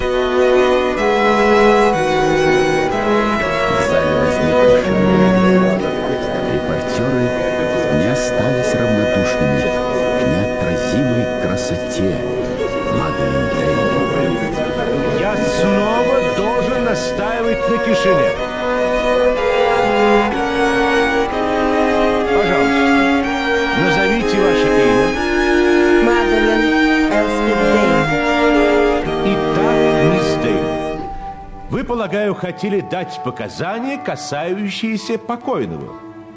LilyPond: <<
  \new Staff \with { instrumentName = "violin" } { \time 4/4 \tempo 4 = 62 dis''4 e''4 fis''4 e''4 | dis''4 cis''4 dis''2~ | dis''1~ | dis''4 cis''2 dis''4~ |
dis''2 cis''4 dis''4 | f''4 fis''4 dis''4 f''4 | g''4 gis''2 g''4 | f''2 dis''2 | }
  \new Staff \with { instrumentName = "violin" } { \time 4/4 b'2.~ b'8 cis''8~ | cis''8 b'8 ais'8 cis''8 b'2~ | b'1~ | b'4 cis''2 b'4~ |
b'2 cis''4 b'4~ | b'4 ais'4 gis'2 | ais'4 gis'4 ais'2 | c''4 ais'8 gis'8 g'2 | }
  \new Staff \with { instrumentName = "viola" } { \time 4/4 fis'4 gis'4 fis'4 gis'8 fis'8~ | fis'1~ | fis'1~ | fis'1~ |
fis'1 | gis'4 cis'4 dis'4 cis'4~ | cis'4 dis'4 f'4. dis'8~ | dis'8 d'16 c'16 d'4 ais2 | }
  \new Staff \with { instrumentName = "cello" } { \time 4/4 b4 gis4 dis4 gis8 ais8 | b4 fis4 b2~ | b1~ | b4 ais2 b4~ |
b2 ais4 b4 | ais8 gis8 ais4 c'4 cis'4 | ais4 c'4 d'4 dis'4 | gis4 ais4 dis2 | }
>>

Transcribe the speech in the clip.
В зале возникло шевеление. Репортеры не остались равнодушными к неотразимой красоте Маделин Дейн. Я снова должен настаивать на тишине. Пожалуйста, назовите ваше имя. Мадолин Элспет Дейн. Итак, мисс Дейн, вы, полагаю, хотели дать показания, касающиеся покойного.